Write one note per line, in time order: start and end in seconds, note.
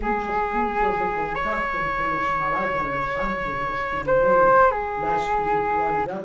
0.02 1.34 G#4
1.34 4.04 C#5
4.06 4.71 C5
4.71 6.06 G#4